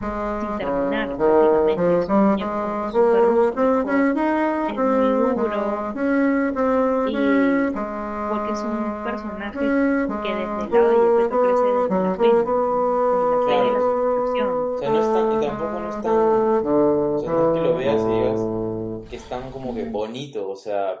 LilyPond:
\new Staff \with { instrumentName = "bassoon" } { \time 4/4 \tempo 4 = 101 gis4 cis4 dis4 f8 g8 | gis4 ais4 c'8 cis'8 dis'4 | c'4 gis4 cis'4 c'4 | cis'4 gis2. |
cis'4 gis4 ais4 b4 | fis8 ais8 b2.~ | b4 a4 gis4 a4 | d4 e4 a,2 | }